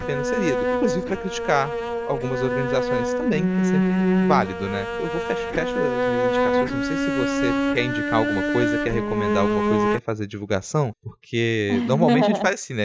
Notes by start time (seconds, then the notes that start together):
0.00 B3
1.12 A#3
2.21 B3
3.32 F#3
4.42 A#3
5.56 B3
6.68 C#4
7.76 D4
8.90 G#3